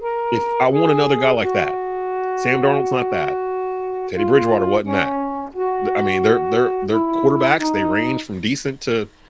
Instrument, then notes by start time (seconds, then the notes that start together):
saxophone
0.00 A#4
0.68 G#4
1.37 F#4
4.11 F4
4.81 C#4
5.52 F#4
6.87 E4
7.56 D#4